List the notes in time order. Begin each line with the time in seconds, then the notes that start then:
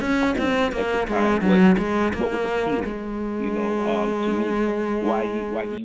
0.00 C#4
0.37 C4
0.72 A#3
1.07 G#3
1.41 F#3
1.77 G#3
2.13 A#3
2.84 G#3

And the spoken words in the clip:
be cool at the time, what what was appealing, you know, um to me. Mhm. Why he why he